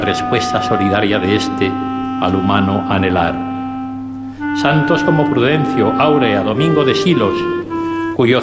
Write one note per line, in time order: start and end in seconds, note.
0.00 1.08 B3
1.08 4.35 C4
4.37 5.46 D4
5.46 6.54 C4
6.54 7.09 G4
7.09 7.64 F4
7.67 8.16 E4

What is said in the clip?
respuesta solidaria de éste al humano anhelar. Santos como Prudencio, Aurea, Domingo de Silos, cuyo